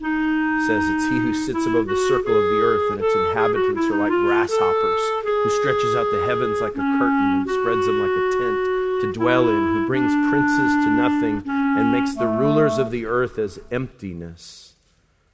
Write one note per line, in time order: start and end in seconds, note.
0.00 1.50 D#4
1.51 1.85 E4
1.85 2.23 F#4
2.23 2.98 G#4
2.98 3.35 A4
3.35 3.54 G#4
3.54 3.73 F#4
3.74 3.91 E4
3.91 4.09 D#4
4.09 4.46 F4
4.48 5.23 A4
5.23 6.73 G#4
6.74 7.45 C#4
7.45 9.14 F#4
9.17 9.91 E4
9.91 11.41 D4
11.44 12.14 C#4
12.14 12.89 A3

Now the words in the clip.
says, It's he who sits above the circle of the earth, and its inhabitants are like grasshoppers, who stretches out the heavens like a curtain and spreads them like a tent to dwell in, who brings princes to nothing and makes the rulers of the earth as emptiness.